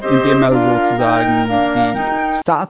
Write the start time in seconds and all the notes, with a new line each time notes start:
0.00 C4 G4 C5 D#5
0.48 D4 F4 A#4 F5
0.98 D#4 G5
1.46 A#3 D4 F5
1.93 D#4 G5